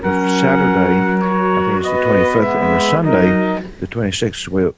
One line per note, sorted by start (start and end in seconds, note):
0.00 1.82 F#3
0.00 1.21 C#4
0.00 1.80 A#4
0.00 1.20 F#5
1.20 2.41 F#4
1.20 1.80 C#5
1.82 2.42 B3
1.82 3.01 B4
1.82 2.41 D#5
2.41 3.02 G#3
2.41 3.00 B3
2.41 3.01 E5
3.00 3.63 F#3
3.00 3.60 D#4
3.00 3.61 A#4
3.00 3.63 D#5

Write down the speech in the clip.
the Saturday. I think it's the 25th, and the Sunday, the 26th, we're,